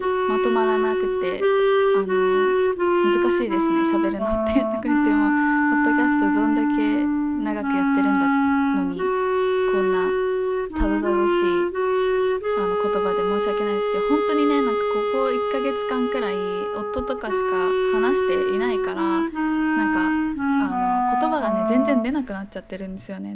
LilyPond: \new Staff \with { instrumentName = "clarinet" } { \time 4/4 \tempo 4 = 87 fis'2 g'4 fis'4 | f'4 e'4 a4 d'4~ | d'2. cis'4~ | cis'4 fis'2~ fis'8 dis'8 |
f'4 fis'4 gis'2~ | gis'1~ | gis'4 fis'2~ fis'8 e'8 | dis'4. cis'8 b4 a4 | }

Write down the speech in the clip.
まとまらなくてあの難しいですね。喋るのって。とか言ってもポッドキャストどんだけ長くやってるんだのにこんなたどたどしい あの言葉で申し訳ないですけど本当にねなんかここ1ヶ月間くらい夫とかしか話していないから なんかあの言葉がね全然出なくなっちゃってるんですよね。